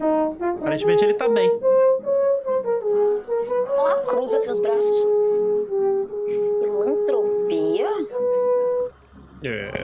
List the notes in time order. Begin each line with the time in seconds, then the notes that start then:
0.00 D#4
0.39 F4
0.61 D#4
0.80 G#4
1.21 A#4
1.61 C5
2.03 C#5
2.44 C5
2.64 A#4
2.81 G#4
3.27 A#4
3.46 B4
3.66 C#5
4.04 B4
4.26 A4
4.46 G#4
5.68 G4
6.09 G#4
8.10 B4